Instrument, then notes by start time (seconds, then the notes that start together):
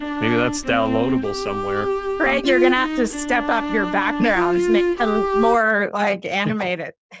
viola
0.00 D4
0.64 C4
1.23 G4
2.44 F4
2.76 D#4
3.12 D4
4.34 F4
4.97 G4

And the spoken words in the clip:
maybe that's downloadable somewhere. Craig, um, you're gonna have to step up your backgrounds, make them more like animated.